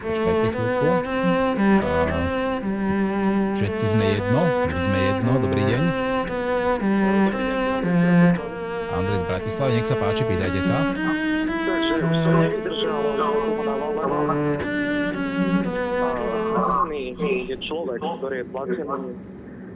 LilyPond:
\new Staff \with { instrumentName = "cello" } { \time 4/4 \tempo 4 = 115 a4 b4 c'4 g8 b8 | c'4 g2 a4 | b4 c'4 c4 c'4 | b4 g4 c'4 f4 |
ais2 a2 | cis'4 dis'4 e'4 e4 | a2. d4 | d'4 cis'4 b4 a4 | }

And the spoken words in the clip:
Počkajte chvíľku. Uh, všetci sme jedno. My sme jedno. Dobrý deň. Dobrý deň, to je Andrej z Bratislavy. Andrej z Bratislavy, nech sa páči, pýtajte sa. Takže už som nevydržal ohľadom toho Navalného. A Navalny je človek, ktorý je platený